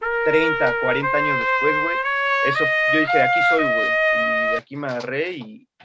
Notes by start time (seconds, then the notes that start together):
0.01 A#4
1.02 C5
2.03 C#5
2.54 D#5
3.06 F5
3.58 D#5